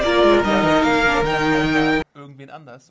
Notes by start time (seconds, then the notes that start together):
0.00 A#3 F4 A#4 D5
0.23 G#3
0.43 G3 D#4 D#5
0.63 D#3
0.82 A#3 F5
1.06 D4
1.22 D#3 D#4 G5